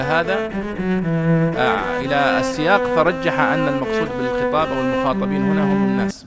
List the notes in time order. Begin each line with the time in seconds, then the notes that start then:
0.00 B3
0.24 A3
0.52 G3
0.62 G#3
0.78 F#3
1.02 E3
1.53 A3
1.80 B3
2.05 C4
2.55 B3
3.07 C4
3.83 A3
4.06 B3
4.62 C4
5.11 G3